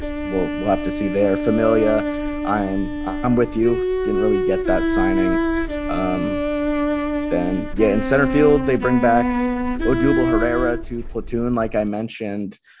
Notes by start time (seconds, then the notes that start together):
0.00 D4
3.61 F#4
4.65 E4
5.68 D4
7.78 C4
8.80 B3
9.79 E4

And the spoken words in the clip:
we'll we'll have to see there. Familia, I'm I'm with you. Didn't really get that signing. Um, then yeah, in center field they bring back Odubel Herrera to platoon, like I mentioned,